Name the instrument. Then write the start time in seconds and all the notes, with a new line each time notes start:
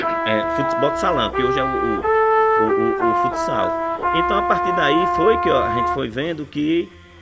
trombone
0.01 E4
1.33 G4
2.02 A4
2.68 G4
3.00 F4
3.32 E4
4.02 F4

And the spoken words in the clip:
É, futebol de salão, que hoje é o, o, o, o, futsal. Então a partir daí foi que ó, a gente foi vendo que